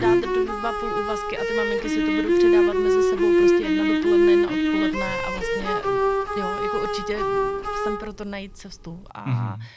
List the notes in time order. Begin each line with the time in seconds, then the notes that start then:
0.00 F4
0.24 F#4
0.47 G#4
1.36 A#4
1.84 D#4
2.26 F4
2.71 F#4
3.18 F4
3.61 D#4
4.02 F4
4.48 D#4
4.93 C5
5.40 A#4
5.64 G#4
5.83 G4
6.26 G#4
7.17 G4
7.63 G#4